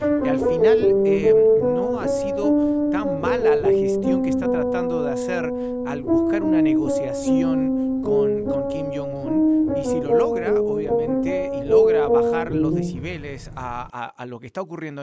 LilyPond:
\new Staff \with { instrumentName = "tuba" } { \time 4/4 \tempo 4 = 149 d'8 c'8 b8 a8 g4 a4 | b4 cis'4 d'4. cis'8 | b8 a8 g4 c'4 b4~ | b2. e'4 |
dis'4 cis'4 c'2 | gis4 cis'2 dis'4 | cis'8 b8 ais4 gis4 ais8 c'8 | cis'4 a4 ais4 dis8 f8 | }